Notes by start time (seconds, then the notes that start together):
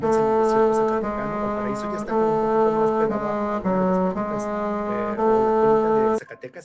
0.01 A3
1.01 G#3
2.08 A3
3.08 G#3
3.63 F#3
4.14 G#3
5.16 A3